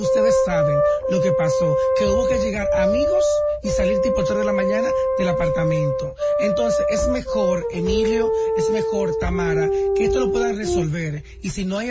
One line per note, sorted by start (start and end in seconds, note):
0.00 0.49 C5
0.49 1.00 D5
1.02 2.57 C5
2.58 3.62 D5
3.63 6.18 C5
6.18 7.21 D5
7.24 7.60 C5
7.60 7.73 A#4
7.74 9.29 A4
9.29 10.59 G4
10.62 10.88 F4